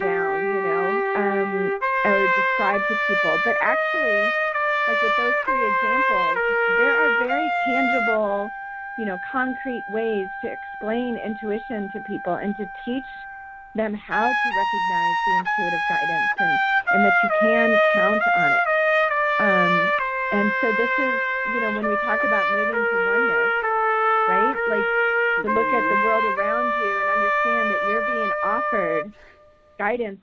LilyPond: \new Staff \with { instrumentName = "trumpet" } { \time 4/4 \tempo 4 = 66 g'2 c''4 d''4 | dis''4 d''4 c''4 ais'4 | f''4 g''2.~ | g''2.~ g''8 gis''8 |
ais''4 gis''4 g''8 f''8 dis''4 | f''8 dis''8 d''4 c''2 | d''4 ais'4 a'4 ais'4 | c''4 d''2. | }